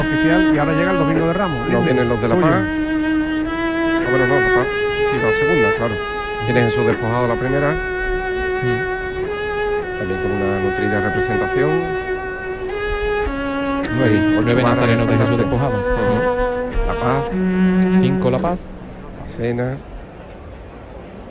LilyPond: \new Staff \with { instrumentName = "cello" } { \time 4/4 \tempo 4 = 104 dis'4 cis'4 gis'2 | dis'2 e'4 fis'4 | gis'4 a'4 gis'2 | fis'1 |
gis'4 fis'2.~ | fis'2 gis'4 cis'4 | dis'4 cis'2 b4~ | b4 ais4 fis2 | }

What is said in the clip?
oficial y ahora llega el Domingo de Ramos. No vienen los de La tuyo. Paz. Ah, bueno, no, La Paz sí va a segunda, claro. Viene Jesús despojado la primera. También con una nutrida representación. Nueve, Seis, ocho nueve nazarenos de Jesús despojado. Ujú. La Paz, Cinco La Paz. la Cena.